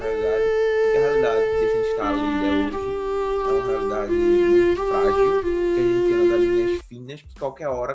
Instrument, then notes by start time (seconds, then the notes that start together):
viola
0.00 A4
2.01 D4
2.71 G4
4.08 F4
4.76 G4
5.42 F4